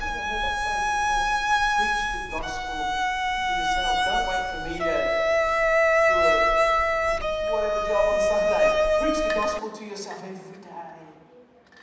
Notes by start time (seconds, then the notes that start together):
0.00 G#5
2.42 F#5
4.79 E5
7.21 D#5